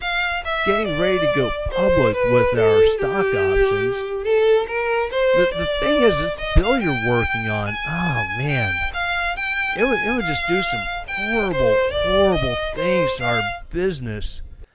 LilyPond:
\new Staff \with { instrumentName = "violin" } { \time 4/4 \tempo 4 = 141 f''4 e''4 d''2 | c''4 b'4 a'4 g'4~ | g'2 a'4 ais'4 | c''4 d''2 dis''8 f''8 |
g''2 gis''2 | g''4 f''4 g''4 gis''4 | f''2 g''4 c''4 | d''4 dis''4 c''4 f''4 | }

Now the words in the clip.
getting ready to go public with our stock options the the thing is, this bill you're working on, oh man, it would it would just do some horrible, horrible things to our business.